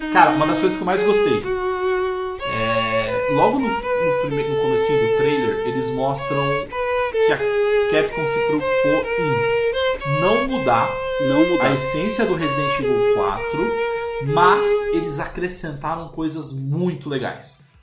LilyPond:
\new Staff \with { instrumentName = "violin" } { \time 4/4 \tempo 4 = 126 dis'2 gis'4 fis'4~ | fis'4 cis''4. b'4 ais'8 | b'4 a'2.~ | a'4 cis''4 b'4 a'8 gis'8~ |
gis'4 ais'4 c''4 ais'4~ | ais'8 c''8 cis''4 c''2~ | c''2 cis''4 gis'4 | ais'2 gis'2 | }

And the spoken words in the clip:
Cara, uma das coisas que eu mais gostei. É, logo no, no, prime... no comecinho do trailer, eles mostram que a Capcom se preocupou em não mudar Não a mudar. essência do Resident Evil 4, mas eles acrescentaram coisas muito legais.